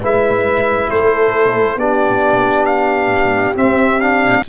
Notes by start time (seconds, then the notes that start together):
0.00 G#3 E4 B4 E5
0.90 A3 A4 C5
1.75 B3 D4 G4 D5
2.65 F5
3.55 C4 E5
4.00 D4 F5